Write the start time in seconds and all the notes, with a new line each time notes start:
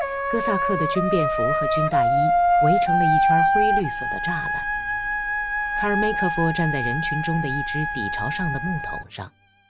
0.00 C#5
0.94 D#5
1.90 F5
2.86 G5
3.82 G#5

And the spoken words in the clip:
哥萨克的军便服和军大衣围成了一圈灰绿色的栅栏。卡尔梅科夫站在人群中的一只底朝上的木桶上，